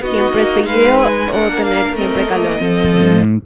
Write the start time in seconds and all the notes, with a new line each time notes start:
0.00 B3 D#4 F#4 D#5
0.32 A#3
0.63 G#3 B4 F5
1.00 G#5
1.29 A#3 D4 A#4 F#5
1.63 F5
1.93 A3 C4 D#5
2.27 A#3
2.58 F3 C4 A4